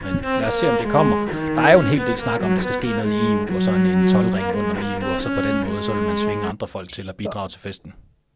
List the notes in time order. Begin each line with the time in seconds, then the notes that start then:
0.02 C#4
0.23 C4
0.43 A#3
0.84 G#3
1.32 D#3
1.74 C#4
1.97 B3
2.19 A#3
2.40 F#3
2.62 B3
2.83 A#3
3.03 G#3
3.49 F#3
4.37 A#3
4.53 G#3
4.80 A#3
5.01 C4
5.23 C#4
5.66 G#3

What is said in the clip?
Men lad os se, om det kommer. Der er jo en hel del snak om, der skal ske noget i EU, og så en, en tolvring rundt om EU, og så på den måde, så vil man svinge andre folk til at bidrage til festen